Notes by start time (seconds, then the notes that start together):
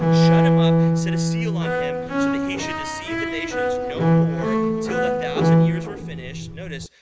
0.00 E3
1.64 B3
2.08 C#4
2.59 D#4
3.04 E4
3.51 B3
3.99 E3
4.42 A3
4.90 B3
5.40 E3